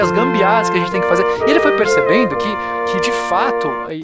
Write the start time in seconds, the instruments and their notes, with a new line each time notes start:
0.00 tuba F3, trombone F4, horn A4, trumpet C5
0.91 tuba A#3, horn A#4, trumpet D5
1.38 tuba A3, trombone G4, trumpet D#5
1.62 tuba G3
1.82 tuba A3, trombone F4, horn C5, trumpet F5
2.05 trumpet D#5
2.30 tuba A#3, horn A#4, trumpet D5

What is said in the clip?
As gambiarras que a gente tem que fazer. E ele foi percebendo que, que de fato,